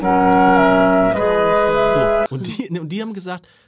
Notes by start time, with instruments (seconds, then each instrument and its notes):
0.00 bassoon F#3, clarinet C#4, oboe A#4, flute F#5
0.57 flute E5
1.12 bassoon G#3, clarinet G#4, oboe B4, flute D#5
1.74 flute E5